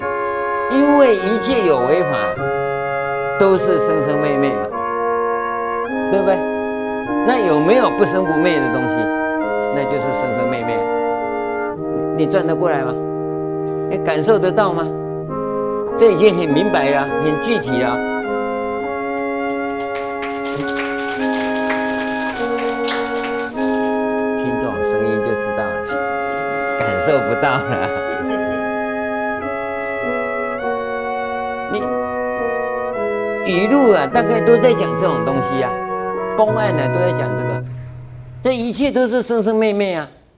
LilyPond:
<<
  \new Staff \with { instrumentName = "trumpet" } { \time 4/4 \tempo 4 = 51 cis''4. dis''8 f''4 dis''4 | cis''4 gis''2 g''4 | f''2 dis''2~ | dis''2 gis''4 fis''8 f''8~ |
f''4. fis''8 gis''4 fis''4 | gis''2 f''4. fis''8 | gis''4 e''4 fis''4 dis''4 | e''4 dis''8 cis''4. b'4 | }
  \new Staff \with { instrumentName = "horn" } { \time 4/4 gis'4 ais'8 c''8 cis''4 c''4 | ais'4 gis'4 ais'2 | c''4 ais'8 gis'8 g'2~ | g'4 gis'2.~ |
gis'2. ais'4 | gis'4 c''4 cis''2 | dis''4 cis''2 b'4~ | b'8 ais'8 b'4. ais'8 fis'4 | }
  \new Staff \with { instrumentName = "trombone" } { \time 4/4 f'4 fis'4 gis'4. fis'8 | f'4 dis'4 f'4. dis'8~ | dis'8 d'16 c'16 d'4 ais2~ | ais4 c'8 cis'8 dis'8 cis'8 dis'8 c'8 |
cis'2 dis'4 cis'4 | dis'4 gis'2.~ | gis'2 fis'2 | e'8 fis'8 gis'4 fis'8. e'16 dis'4 | }
  \new Staff \with { instrumentName = "tuba" } { \time 4/4 cis'4 fis4 cis4 gis4 | ais4 c'4 d'4 dis'4 | gis4 ais4 dis2~ | dis4 gis8 ais8 c'8 ais8 c'8 gis8 |
cis'2 c'4 ais4 | c'4 gis4 cis'2 | c'4 cis'8 b8 ais4 b8 ais8 | gis8 fis8 e4 fis4 b,4 | }
>>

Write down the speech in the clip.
因为一切有为法都是生生灭灭嘛，对不对？那有没有不生不灭的东西？那就是生生灭灭。你你转得过来吗？你感受得到吗？这已经很明白了，很具体了。听这种声音就知道了，感受不到了。你语录啊，大概都在讲这种东西呀、公案呢，都在讲这个，这一切都是生生灭灭啊，